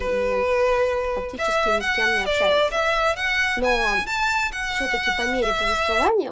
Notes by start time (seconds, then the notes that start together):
0.00 B4
1.38 E5
1.80 F#5
2.25 D5
2.71 E5
3.16 F#5
3.64 G#5
4.06 A5
4.52 F#5
5.42 E5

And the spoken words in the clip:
и фактически ни с кем не общается. Но все-таки по мере повествования